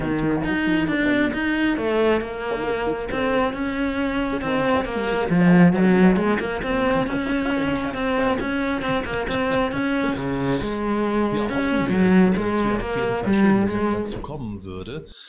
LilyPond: \new Staff \with { instrumentName = "cello" } { \time 4/4 \tempo 4 = 136 dis4 dis'4 d'4 dis'4 | a4 ais2 c'4 | cis'2 c'4 ais4 | f4 fis4 gis8 ais8 c'4 |
cis'2 c'4 cis'4 | c'8 ais8 c'4 cis'4 cis4 | gis2 cis'4 fis4 | gis4 ais4 g4 gis4 | }